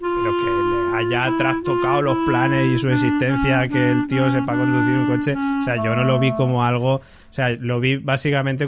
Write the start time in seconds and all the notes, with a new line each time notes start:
0.00 F4
1.22 E4
1.62 F4
2.03 E4
2.86 D4
3.24 C#4
3.68 D4
4.06 C#4
4.47 D4
5.29 C#4
5.73 A3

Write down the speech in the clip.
Pero que le haya trastocado los planes y su existencia, que el tío sepa conducir un coche, o sea, yo no lo vi como algo, o sea, lo vi básicamente